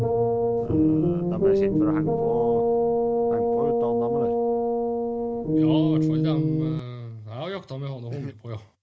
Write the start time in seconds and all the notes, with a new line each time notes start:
0.00 A#3
0.69 D#3
1.01 F3
1.39 G3
1.70 D#3
2.06 A#3
5.45 D#3